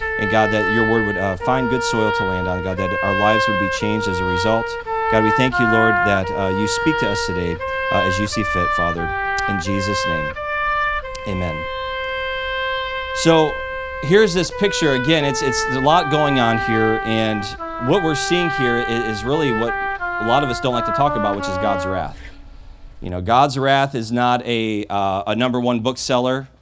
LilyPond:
\new Staff \with { instrumentName = "oboe" } { \time 4/4 \tempo 4 = 87 a'2 ais'2 | c''4. ais'4. a'4 | f'4 ais'2 c''4 | d''4 g'4 c''4 d''4 |
c''1~ | c''4 b'4 a'4 g'4~ | g'4. e'8 g'2 | a'8 g'8 f'4 e'8 d'8 cis'4 | }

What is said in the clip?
And God, that your word would uh, find good soil to land on. God, that our lives would be changed as a result. God, we thank you, Lord, that uh, you speak to us today uh, as you see fit, Father. In Jesus' name, amen. So here's this picture again. It's it's a lot going on here, and what we're seeing here is really what a lot of us don't like to talk about, which is God's wrath. You know, God's wrath is not a uh, a number one bookseller